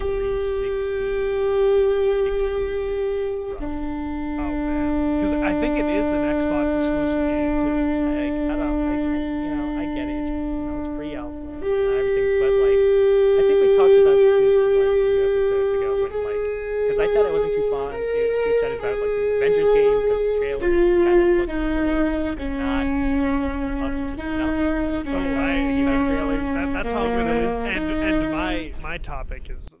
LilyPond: \new Staff \with { instrumentName = "viola" } { \time 4/4 \tempo 4 = 67 g'1 | d'1~ | d'1~ | d'4 g'2.~ |
g'2 gis'2 | ais'4 gis'2 f'4 | dis'4 cis'2 dis'4 | cis'2 ais4 dis'4 | }